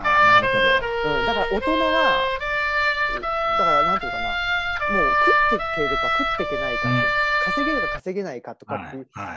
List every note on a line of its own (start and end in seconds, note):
0.04 0.42 D5
0.42 0.81 C5
0.81 1.60 A#4
1.60 2.39 C5
2.39 3.19 D5
3.21 4.00 E5
4.00 4.80 F5
4.80 5.58 D5
5.58 6.38 E5
6.38 7.98 D5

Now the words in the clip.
ああ、なるほど。うん、だから大人はうだからなんていうかなもう食ってけるか食ってけないか、うん稼げるか稼げないかとかっていう、はい。